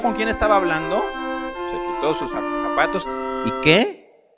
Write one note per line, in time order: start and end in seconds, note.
0.00 0.38 C4
0.00 0.37 E4
0.00 2.28 C5
0.00 1.53 G5
0.37 0.76 D4
0.37 0.75 F4
0.77 1.12 E4
0.77 1.13 G4
1.12 1.50 C4
1.12 1.51 E4
1.53 1.90 F4
1.53 3.02 F4
1.53 2.29 A5
1.90 2.28 E4
2.28 3.03 D4
2.28 3.04 D5
2.28 3.80 A#5
3.02 3.79 C4
3.02 3.78 G4
3.02 3.80 E5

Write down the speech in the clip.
con quién estaba hablando, se quitó sus zapatos y qué?